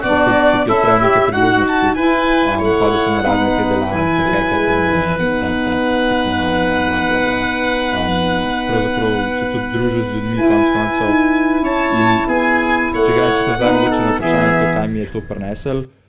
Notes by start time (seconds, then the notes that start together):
0.00 B3 D4 F#4 D5
0.67 C#4 E4 A4 E5
0.99 G4
1.30 D#4 F#4 F#5
1.67 A5
1.94 E4 B4 G#5
2.58 A3 C#5
2.64 F#5
3.22 B3 D#4 B4
3.89 E3 E4 G#5
4.25 F#3
4.53 G#3
4.89 E3
5.17 B3 D#4 F#5
10.34 E4 G#5
11.00 D#4
11.61 C#4 C#5 A5
12.27 B3 G#4 G#5
12.92 A3 C#5 F#5
13.58 B3 D#4 B4
13.90 A4
14.20 E3 B3 G#4 E5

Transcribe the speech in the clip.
lahko se ti odprejo neke priložnosti. Um, hodil sem na razne te delavnice, hekatone, start-up, tekmovanja, bla, bla, bla. Um, pravzaprav se tudi družil z ljudmi, konc koncev. In če grem čisto nazaj, mogoče na vprašanje, to, kaj mi je to prinesel.